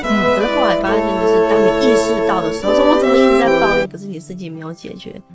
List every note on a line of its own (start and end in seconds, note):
0.00 0.86 G#3
0.00 0.42 B3
0.00 0.83 B4
0.00 0.40 E5
0.40 2.61 E4
0.40 0.81 D5
0.85 2.63 A3
0.85 2.62 A4
0.85 2.62 C#5
2.62 3.04 B3
2.62 3.04 D4
2.62 3.86 G4
2.62 3.03 D5
3.03 3.43 C4
3.03 3.63 C4
3.03 3.45 E5
3.43 3.85 E3
3.43 3.86 G5
3.63 3.84 B3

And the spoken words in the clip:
嗯，可是后来发现，就是当你意识到的时候，说我怎么一直在抱怨，可是你事情没有解决。